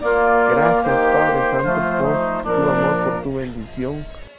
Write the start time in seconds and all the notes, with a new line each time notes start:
0.00 A#3 F4 D5
0.83 D#3 G4 C5
1.63 F3 A3 F4
2.02 D#4
2.43 A#2 F3 D4 A#4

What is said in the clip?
Gracias, Padre Santo, por tu amor, por tu bendición.